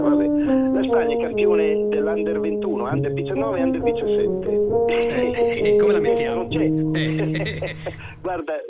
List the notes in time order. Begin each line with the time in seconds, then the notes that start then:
0.00 D4
0.46 C4
0.88 A#3
1.32 G#3
2.91 C#3
3.34 C#4
3.57 C4
3.82 A#3
4.02 G#3
4.25 F#3
4.45 G#3
4.69 A#3
5.14 B3
5.35 A#3
5.60 G#3
6.04 A#3
6.50 D#3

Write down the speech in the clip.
Vabbè. La Spagna è campione dell'Under 21, Under 19 e Under 17. Eh, eh, come la mettiamo? Non c'è. Eh. Guarda,